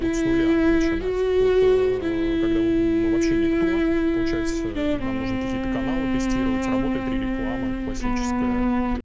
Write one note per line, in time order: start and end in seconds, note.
0.01 1.00 E4
1.00 2.00 F#4
2.01 4.75 E4
4.75 4.99 D4
4.99 7.99 C4
8.00 9.00 B3